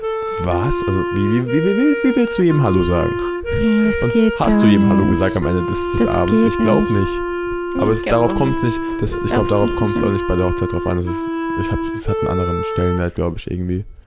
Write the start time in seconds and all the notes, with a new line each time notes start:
0.00 A4
0.48 F4
1.44 A#4
2.47 F4
3.43 A#4
4.42 E4
5.39 F4
8.10 E4
9.08 F4
11.03 E4
12.04 A4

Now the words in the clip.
was? Also, wie, wie, wie, wie, wie willst du jedem Hallo sagen? Hm, Das Und geht hast gar du jedem Hallo nicht. gesagt am Ende des, des Das Abends? Ich glaube nicht. nicht. Aber es, glaub darauf kommt es nicht. Das, ich glaube, darauf kommt es auch nicht bei der Hochzeit drauf an. Das ist, ich hab, es hat einen anderen Stellenwert, glaube ich, irgendwie.